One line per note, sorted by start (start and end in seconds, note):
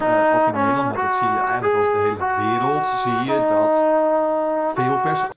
0.00 0.54 D#4
0.54 0.94 C#4
0.95 1.62 F#4
1.62 2.16 G#4
2.20 3.27 F#4
3.27 4.76 D#4
4.76 5.30 F#4